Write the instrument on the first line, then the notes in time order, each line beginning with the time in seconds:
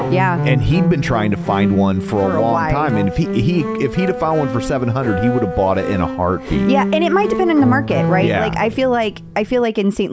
double bass
0.00 C3
0.35 D3
0.71 E3
1.07 F3
1.44 G3
2.15 C4
2.87 B3
3.21 G3
3.59 A3
3.94 B3
4.30 C4
5.05 B3
5.75 C4
6.50 G3
7.22 A3
7.59 A2
7.91 E3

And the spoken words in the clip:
Yeah. and he'd been trying to find one for, For a a long while. time. And if he he if he'd have found one for seven hundred, he would have bought it in a heartbeat. Yeah, and it might depend on the market, right? Yeah. Like I feel like I feel like in St.